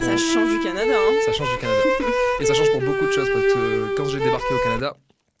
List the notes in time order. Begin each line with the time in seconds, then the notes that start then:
0.00 E4
0.78 A4
1.39 B4
1.63 C5
2.00 B4
2.41 A4
2.79 G4
4.18 A4
4.39 B4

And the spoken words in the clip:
Ça change du Canada, hein Ça change du Canada. et ça change pour beaucoup de choses parce que quand j'ai débarqué au Canada,